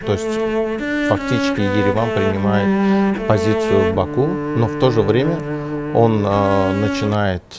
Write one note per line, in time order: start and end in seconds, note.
0.02 0.79 A3
0.79 1.17 D4
1.17 1.56 C#4
1.57 1.97 B3
1.98 2.35 A3
2.35 3.14 G3
3.17 3.94 A3
3.94 6.31 D3
6.32 7.11 C#4